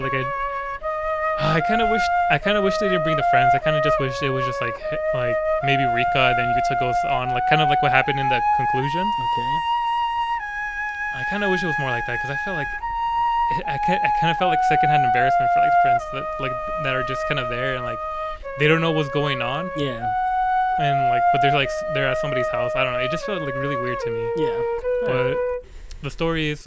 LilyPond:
\new Staff \with { instrumentName = "flute" } { \time 4/4 \tempo 4 = 75 cis''4 dis''4 f''4 dis''4 | f''8 dis''8 cis''4 dis''4 f''4~ | f''4 fis''4 gis''4 ais''4~ | ais''4 gis''2. |
ais''4 gis''4 fis''4 f''4 | dis''2. cis''4~ | cis''4 fis''4 f''4 dis''4~ | dis''4 cis''4 ais'4 b'4 | }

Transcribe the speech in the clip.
like i I kind of wish I kind of wish they didn't bring the friends. I kind of just wish it was just like like maybe Rika, then Yuta goes on like kind of like what happened in the conclusion. Okay. I kind of wish it was more like that because I felt like it, I kind I kind of felt like secondhand embarrassment for like the friends that like that are just kind of there and like they don't know what's going on Yeah. and like but they're like they're at somebody's house. I don't know. It just felt like really weird to me. Yeah. but Alright. the story is